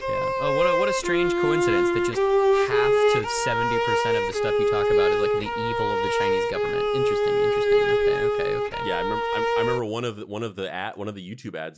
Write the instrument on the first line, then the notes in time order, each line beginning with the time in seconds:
violin
0.00 C5
1.03 F4
2.15 G4
2.70 G#4
3.23 A#4
4.32 G#4
5.44 A#4
6.52 G#4
8.71 A#4